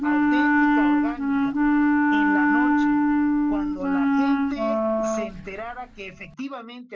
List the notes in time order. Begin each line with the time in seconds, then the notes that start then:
0.00 D4
1.15 C#4
1.52 D4
3.79 C#4
4.54 A3